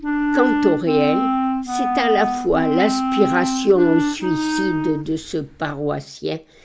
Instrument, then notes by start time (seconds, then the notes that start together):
clarinet
0.00 D4
0.83 C4
1.64 B3
2.52 C4
3.73 D4
4.19 D#4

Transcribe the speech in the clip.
Quant au réel, c'est à la fois l'aspiration au suicide de ce paroissien,